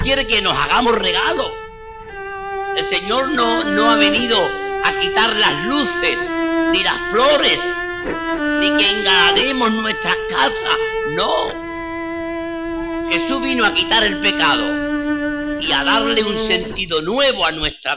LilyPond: \new Staff \with { instrumentName = "cello" } { \time 4/4 \tempo 4 = 115 a'1 | g'2 f'8 e'8 d'4 | g'2 f'2 | e'4 f'2~ f'8 e'8 |
d'4 g'4 a'2~ | a'2 e'2~ | e'2. d'4~ | d'2 cis'4 a4 | }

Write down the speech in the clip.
quiere que nos hagamos regalos. El Señor no, no ha venido a quitar las luces, ni las flores, ni que engalanemos nuestras casas. No. Jesús vino a quitar el pecado y a darle un sentido nuevo a nuestra